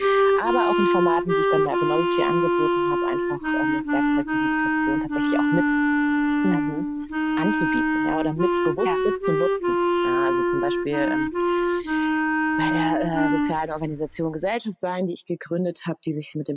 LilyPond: \new Staff \with { instrumentName = "clarinet" } { \time 4/4 \tempo 4 = 142 g'4 f'2 g'4 | f'1 | dis'4 d'4 dis'2 | d'1~ |
d'8. dis'2. f'16~ | f'8. fis'4 g'4 f'4~ f'16~ | f'4.~ f'16 dis'4 f'4~ f'16 | dis'2. d'4 | }